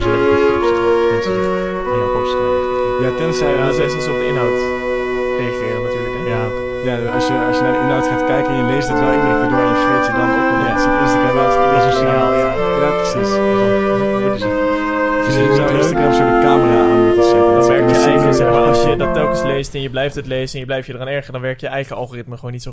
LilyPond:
<<
  \new Staff \with { instrumentName = "flute" } { \time 4/4 \tempo 4 = 98 cis''2. dis''4~ | dis''1~ | dis''2.~ dis''8 fis''8~ | fis''2.~ fis''8 g''8~ |
g''2~ g''8 f''4 e''8~ | e''8 d''2. c''8~ | c''2 f''4 dis''4 | d''4 dis''4 d''4 c''4 | }
  \new Staff \with { instrumentName = "viola" } { \time 4/4 gis'4 ais'2 b'4~ | b'1~ | b'1~ | b'2~ b'8 c''4 d''8~ |
d''8 c''4 d''2 c''8~ | c''4. b'2 c''8~ | c''4 gis'8 g'8 f'2~ | f'1 | }
  \new Staff \with { instrumentName = "clarinet" } { \time 4/4 f'2 fis'2~ | fis'1~ | fis'2.~ fis'8 dis'8~ | dis'2~ dis'8 d'4.~ |
d'8 e'4 d'4 g'4.~ | g'8 a'4 g'2 dis'8~ | dis'2 c'2 | ais4 c'4 ais4 a4 | }
  \new Staff \with { instrumentName = "bassoon" } { \time 4/4 cis'4 ais4 fis4 b4~ | b4 b,2.~ | b,2.~ b,8 b8~ | b2~ b8 a4 b8~ |
b8 c'4 b2 c'8~ | c'8 f4 g2 gis8~ | gis2 a2 | ais4 a4 ais4 f4 | }
>>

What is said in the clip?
zijn werk niet goed doet, zeg maar. Als mensen zich aan jouw posts gaan ergeren. Ja, tenzij... Ja, dat is dus op de inhoud reageren natuurlijk, hè? Ja, oké. Ja, als je, als je naar de inhoud gaat kijken en je leest het wel iedere keer door en je vreet je dan op. En dan Ja. ziet Instagram wel dat je het iedere Dat is een keer signaal, ja, oké. Ja, precies. Ja, dus dan worden ze... Misschien Vinden ze zou leuk? Instagram zo de camera aan moeten zetten. dan werkt je eigen, zeg maar, als je dat telkens leest en je blijft het lezen en je blijft je eraan ergeren, dan werkt je eigen algoritme gewoon niet zo